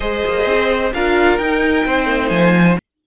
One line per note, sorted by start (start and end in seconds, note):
0.00 0.24 G#3
0.00 0.91 G#4
0.00 0.93 C5
0.00 0.92 D#5
0.26 0.45 A#3
0.45 0.92 C4
0.93 1.38 D4
0.93 1.41 F4
0.93 1.85 A#4
0.93 1.37 F5
1.37 1.85 D#4
1.37 2.79 D#4
1.37 2.28 G5
1.85 2.30 C4
1.85 2.78 C5
2.28 2.76 F3
2.28 2.75 G#5